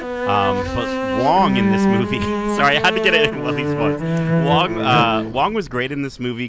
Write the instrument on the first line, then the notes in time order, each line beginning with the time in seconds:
cello
0.00 B3
0.66 C4
1.38 G3
2.03 G#3
2.67 A3
3.33 D3
3.99 E3
4.64 A2